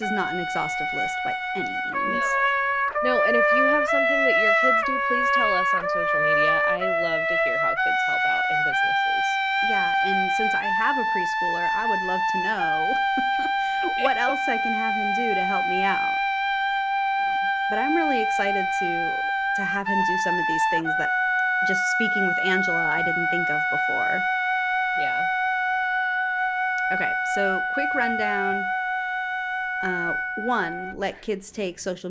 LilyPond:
\new Staff \with { instrumentName = "trumpet" } { \time 4/4 \tempo 4 = 62 fis''2 cis''4 d''4 | e''4 cis''4 d''4 e''4 | fis''4 g''2 a''4~ | a''4 g''2.~ |
g''1~ | g''8 a''4 fis''2~ fis''8~ | fis''1~ | fis''1 | }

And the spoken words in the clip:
is not an exhaustive list by any means. No. No, and if you have something that your kids do, please tell us on social media. I love to hear how kids help out in businesses. Yeah, and since I have a preschooler, I would love to know what else I can have him do to help me out. Um, but I'm really excited to to have him do some of these things that just speaking with Angela I didn't think of before. Yeah. Okay, so quick rundown. Uh, one, let kids take social